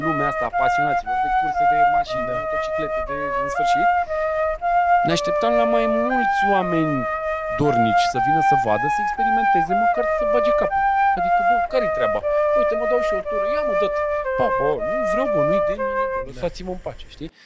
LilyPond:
\new Staff \with { instrumentName = "flute" } { \time 4/4 \tempo 4 = 118 dis''4 f''4 fis''4 f''4 | dis''2 cis''4 f''4 | dis''4 f''4 d''2 | g''4 dis''2 f''4 |
g''4 gis''4 g''4 f''8 dis''8 | d''4 g''4 f''4 dis''4 | d''4 dis''4 d''2 | c''4 dis''4 d''4 c''4 | }